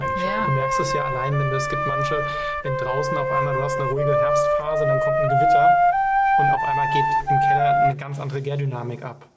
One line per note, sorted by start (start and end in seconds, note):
0.01 1.31 C5
1.31 2.63 D5
2.63 3.95 C5
3.96 4.62 D5
4.64 5.28 D#5
5.28 5.91 F5
5.91 6.56 G5
6.56 7.22 A5
7.26 7.58 G5
7.58 7.91 F5